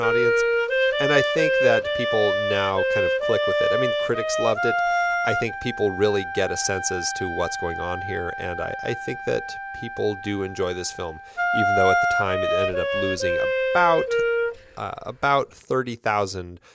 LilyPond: \new Staff \with { instrumentName = "clarinet" } { \time 4/4 \tempo 4 = 132 ais'4. c''8 d''4 c''4 | d''2 c''4 d''4~ | d''4 dis''4 f''2 | g''1~ |
g''1~ | g''1~ | g''4 f''2 dis''4 | cis''4 c''2 ais'4 | }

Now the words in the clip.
audience. And I think that people now kind of click with it. I mean, critics loved it. I think people really get a sense as to what's going on here. And I, I think that people do enjoy this film, even though at the time it ended up losing about uh, about 30,000